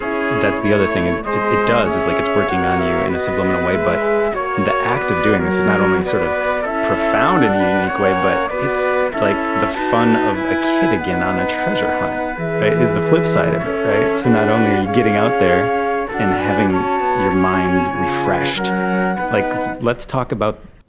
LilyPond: <<
  \new Staff \with { instrumentName = "flute" } { \time 4/4 \tempo 4 = 97 cis''2 dis''4 e''4 | fis''8 e''8 dis''4 e''4 cis''4 | d''8. cis''4 d''4 e''4 fis''16~ | fis''4.~ fis''16 d''4 e''4 a''16~ |
a''8. gis''4 fis''2~ fis''16 | e''2. fis''4 | f''2 fis''8 gis''8 a''4 | gis''2 fis''2 | }
  \new Staff \with { instrumentName = "trumpet" } { \time 4/4 gis'4 cis''4 c''4 cis''4~ | cis''4 b'2 cis''4 | b'8. ais'4 b'4 a'4~ a'16~ | a'16 b'8 cis''4 b'4 a'4 b'16~ |
b'1~ | b'2 cis''4 b'4 | cis''2 a'8 b'8 cis''4~ | cis''4. b'8 ais'4 b'4 | }
  \new Staff \with { instrumentName = "horn" } { \time 4/4 e'2 gis'2 | fis'2 gis'4 fis'4~ | fis'2~ fis'8. e'4 d'16~ | d'8. cis'4 fis'4 e'4 fis'16~ |
fis'8. e'4 dis'2~ dis'16 | gis'2 a'4 gis'8 fis'8 | gis'2 fis'2~ | fis'4 f'4 cis'4 dis'4 | }
  \new Staff \with { instrumentName = "cello" } { \time 4/4 cis'4 a4 gis4 cis'4 | ais4 b4 gis4 ais4 | b8. fis4 b4 cis'4 d'16~ | d'8. ais4 b4 cis'4 dis'16~ |
dis'8. e'4 b2~ b16 | e2 cis'4 d'4 | cis'2 d'4 cis'8 b8 | cis'4 cis4 fis4 b4 | }
>>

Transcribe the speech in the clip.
that's the other thing is it, it does is like it's working on you in a subliminal way, but the act of doing this is not only sort of profound in a unique way, but it's like the fun of a kid again on a treasure hunt right, is the flip side of it, right? So not only are you getting out there and having your mind refreshed, like let's talk about